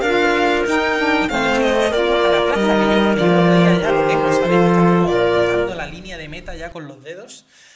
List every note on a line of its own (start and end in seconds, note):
0.00 0.64 D4
0.00 0.66 F4
0.00 1.27 A#4
0.00 0.63 F5
0.66 1.29 D#4
0.66 0.97 D#4
0.66 1.28 G5
0.97 1.27 D4
1.27 1.92 A3
1.27 1.90 C4
1.27 1.89 C5
1.27 1.60 F5
1.61 1.92 D#5
1.89 2.54 A#3
1.89 2.54 F4
1.89 4.42 A#4
1.89 2.52 D5
2.52 3.17 G3
2.52 3.16 D#4
2.52 3.16 D#5
3.16 3.79 F3
3.16 3.79 F4
3.16 3.80 D5
3.79 4.42 D#3
3.79 4.46 G4
3.79 5.06 C5
4.44 5.06 F3
4.44 5.72 F4
4.44 5.08 A4
5.06 5.69 A#2
5.06 5.71 A#4
5.06 5.69 D5